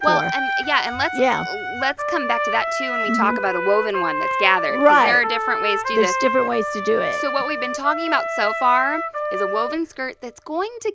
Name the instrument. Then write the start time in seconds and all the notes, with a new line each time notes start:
trumpet
0.00 G5
0.65 F#5
1.97 D5
2.60 E5
3.26 B4
3.93 C5
4.56 D5
5.22 A4
5.84 C5
6.51 D5
7.83 E5
9.13 D5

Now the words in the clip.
Well, and yeah, and let's Yeah. let's come back to that too when we talk Mhm. about a woven one that's gathered. Right. There are different ways to do this. There's this. different ways to do it. So what we've been talking about so far is a woven skirt that's going to